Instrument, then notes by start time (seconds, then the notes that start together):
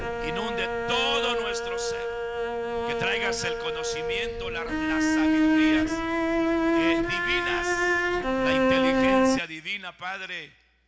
cello
0.00 A#3
4.68 D#4
5.87 E4
7.04 F4
8.22 C4